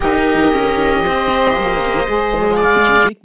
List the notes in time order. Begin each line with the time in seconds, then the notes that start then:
0.00 D#4 G4 A#4 D#5
0.52 C#4
1.03 C4 C5
1.55 A#3
2.06 G#3 G#4
2.56 D5
2.62 F5